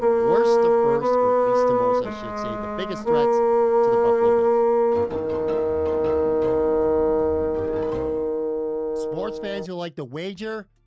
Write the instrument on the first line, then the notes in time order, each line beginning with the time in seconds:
bassoon
0.00 A#3
1.00 B3
2.04 G#3
3.04 A#3
5.09 D#3